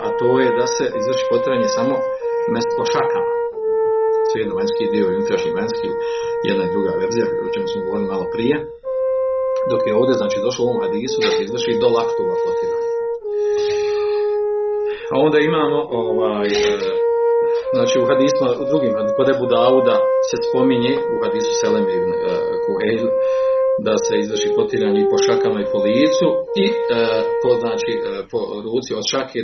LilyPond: \new Staff \with { instrumentName = "horn" } { \time 4/4 \tempo 4 = 68 ais'4 c''4. ais'4. | a'4 ais'2.~ | ais'2 c''2 | ais'8 a'8 ais'2 gis'4~ |
gis'4 ais'4 fis'8 gis'8 ais'4 | c''4 cis''4 c''4 ais'4~ | ais'2 c''4 ais'8 gis'8 | g'4 c''4 ais'2 | }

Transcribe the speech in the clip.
a to je da se izvrši potiranje samo mes po šakama. Svejedno vanjski dio unutrašnji vanjski, jedna i druga verzija, o čemu smo govorili malo prije. Dok je ovdje, znači, došlo u ovom hadisu da se izvrši do laktova potiranje. A onda imamo ovaj, e, znači u hadisma, u drugim, kod Ebu Dauda se spominje u hadisu Seleme ibn uh, da se izvrši potiranje i po šakama i po licu i e, po, znači, e, po ruci od šake